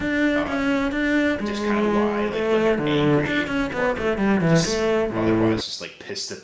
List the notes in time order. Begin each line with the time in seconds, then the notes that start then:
0.00 D4
0.47 C#4
0.91 D4
1.39 G#3
2.32 A3
2.78 D3
3.26 D4
3.47 C#4
3.73 B3
3.98 A3
4.17 G3
4.40 E3
4.65 A3
5.10 A2